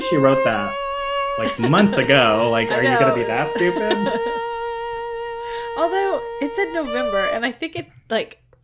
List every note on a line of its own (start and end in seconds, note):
0.00 0.53 C5
0.53 1.58 C#5
1.58 6.84 A#4
6.85 7.38 D5